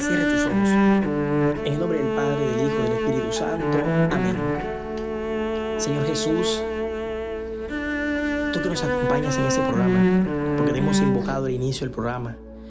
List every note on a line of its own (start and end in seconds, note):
0.00 0.51 D4
0.51 1.02 G3
1.04 1.55 D3
1.55 3.59 A3
3.59 3.83 D3
3.83 4.09 E3
4.13 4.34 F#3
4.34 4.60 D3
4.61 7.69 A3
7.69 8.71 D4
8.74 9.23 B3
9.23 9.74 C4
9.74 10.25 F#3
10.25 10.76 D3
10.77 11.28 G3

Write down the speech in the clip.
cierre tus ojos. En el nombre del Padre, del Hijo, del Espíritu Santo. Amén. Señor Jesús, tú que nos acompañas en ese programa, porque te hemos invocado al inicio del programa,